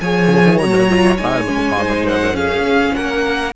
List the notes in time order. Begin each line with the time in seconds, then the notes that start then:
0.00 F3 G#4 C#5 G#5
0.57 F#3 F#4 A#5
0.87 F4
1.17 G#3 D#4 G#5
1.46 C#4
1.76 D#4 C5
2.08 F#5
2.32 C#4 G#4 F5
2.94 A#3 A#4 F#5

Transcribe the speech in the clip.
kommer ihåg när den här affären med Fofana blev eh,